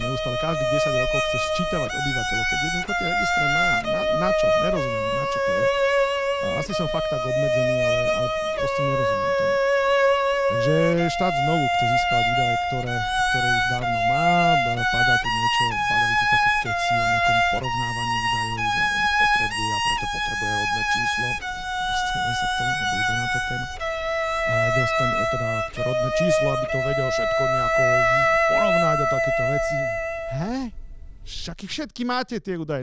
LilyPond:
\new Staff \with { instrumentName = "violin" } { \time 4/4 \tempo 4 = 63 dis''2 fis''4 f''4 | dis''4 cis''2 dis''4~ | dis''4 cis''2~ cis''8 f''8~ | f''4. fis''4 f''4 fis''8 |
ais''8 gis''4 f''4 ais''4 gis''8~ | gis''8 ais''8 gis''4. fis''4.~ | fis''4 e''2 dis''4 | e''1 | }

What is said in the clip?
neustále, každých 10 rokov chce sčítavať obyvateľov, keď jednoducho tie registre má. Na, na čo? Nerozumiem, na čo to je. Asi som fakt tak obmedzený, ale, ale proste nerozumiem tomu. Takže štát znovu chce získavať údaje, ktoré, ktoré už dávno má. Padá tu niečo, padali tu také keci o nejakom porovnávaní údajov, že on ich potrebuje a preto potrebuje rodné číslo. Dostaneme sa k tomu, obľúbená to téma. Dostane, teda chce rodné číslo, aby to vedel všetko nejako porovnať a takéto veci. Hé? Však ich všetky máte tie údaje.